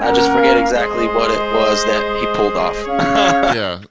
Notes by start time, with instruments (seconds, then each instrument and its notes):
0.00 bassoon A#3, clarinet C#4, oboe A#4, flute F#5
0.37 flute F5
0.73 bassoon G#3, clarinet G#4, oboe C5, flute D#5
2.83 bassoon C#4, oboe C#5, flute F5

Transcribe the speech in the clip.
Vaughn. I just forget exactly what it was that he pulled off. yeah.